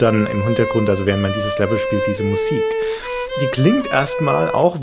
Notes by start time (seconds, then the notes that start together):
0.00 C5
1.06 D5
1.63 C5
2.17 A4
3.02 B4
3.28 C5
3.55 D5
3.81 C#5
4.06 B4